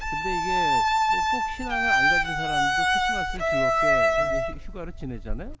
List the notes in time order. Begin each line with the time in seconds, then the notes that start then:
0.00 A5
1.69 G5
2.24 F#5
3.39 E5